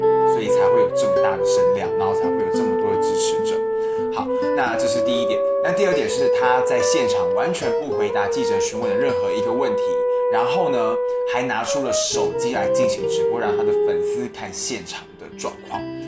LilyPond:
\new Staff \with { instrumentName = "horn" } { \time 4/4 \tempo 4 = 134 a'4 b'4 cis''4 b'4 | a'1~ | a'4. b'4 cis''4.~ | cis''4. b'2~ b'8~ |
b'4 ais'8 gis'8 b'8 ais'4 b'8~ | b'1~ | b'2 cis''8 dis''8 gis'8 ais'8 | c''4 ais'4 gis'2 | }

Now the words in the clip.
所以才会有这么大的声量，然后才会有这么多的支持者。好，那这是第一点。那第二点是他在现场完全不回答记者询问的任何一个问题，然后呢，还拿出了手机来进行直播，让他的粉丝看现场的状况。